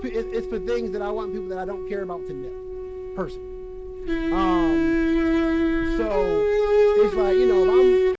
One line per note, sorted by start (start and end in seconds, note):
0.00 4.06 F#4
4.06 6.10 E4
6.10 7.12 G#4
7.12 8.14 F#4